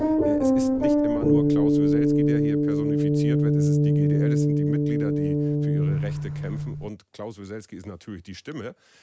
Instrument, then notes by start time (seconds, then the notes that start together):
tuba
0.00 D#4
0.21 D4
0.39 C4
0.81 D4
1.22 D3